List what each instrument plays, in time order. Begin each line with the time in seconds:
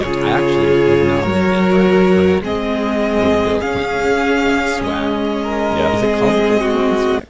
0.00 cello C#3, violin G#4 C#5
0.06 viola F4
1.21 cello F#3, viola F#4, violin A#4
2.40 cello G#3, viola C4, violin G#4 D#5
3.60 viola C#4, cello C#4, violin F5
4.83 cello G#3, violin D#5
5.43 violin A#4
6.01 viola C4, violin G#4
6.61 violin F#4